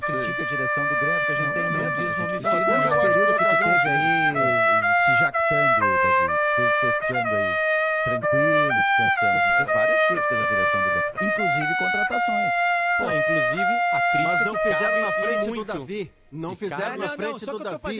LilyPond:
\new Staff \with { instrumentName = "trumpet" } { \time 4/4 \tempo 4 = 124 d''1~ | d''4 e''4 d''4 e''8 f''8 | g''4 e''4 f''4 e''4 | c''4 d''4. dis''16 f''16 dis''4~ |
dis''4 d''4 g''4 f''4 | dis''4 d''2 dis''8 f''8 | fis''4 f''2 dis''4 | f''2 dis''2 | }